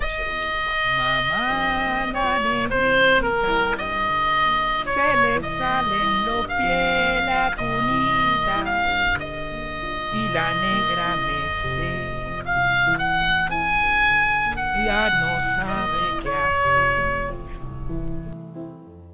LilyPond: \new Staff \with { instrumentName = "oboe" } { \time 4/4 \tempo 4 = 111 dis''1 | cis''4 c''4 ais'4 dis''4~ | dis''4 cis''4 dis''2 | f''2 dis''2 |
f''4 dis''2.~ | dis''2. f''4 | fis''4 gis''2 fis''4~ | fis''4 dis''4 cis''2 | }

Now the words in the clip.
va a ser un niño malo. Mamá la negrita, se le salen los pies la cunita y la negra me sé, ya no sabe qué hacer.